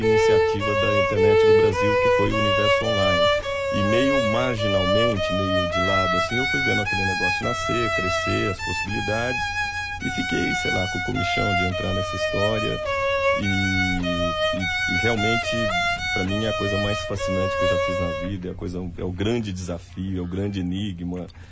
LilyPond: \new Staff \with { instrumentName = "violin" } { \time 4/4 \tempo 4 = 105 a'4 cis''4 a'4 b'4 | cis''4 d''4 cis''2 | d''4 dis''4 e''4 fis''4 | gis''4 e''2 a''8 gis''8~ |
gis''4. fis''2 f''8~ | f''8 dis''2 cis''4 fis''8~ | fis''8 dis''4 fis''4 f''8 dis''8 f''8 | fis''8 dis''4. cis''2 | }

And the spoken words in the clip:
iniciativa da internet no Brasil, que foi o Universo Online. E meio marginalmente, meio de lado, assim, eu fui vendo aquele negócio nascer, crescer, as possibilidades, e fiquei, sei lá, com o comichão de entrar nessa história. E, e, e realmente, para mim, é a coisa mais fascinante que eu já fiz na vida, é, a coisa, é o grande desafio, é o grande enigma.